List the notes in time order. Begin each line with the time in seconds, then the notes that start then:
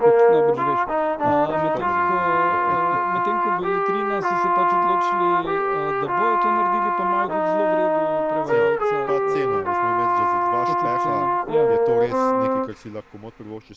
0.00 A#3
0.56 F4
0.88 D#4
1.18 D4
1.49 D#4
1.80 F4
3.63 G4
4.23 F4
5.46 G4
6.07 F4
7.28 D#4
8.48 A#4
8.79 G#4
9.06 G4
9.65 F4
11.48 A#3
12.08 C4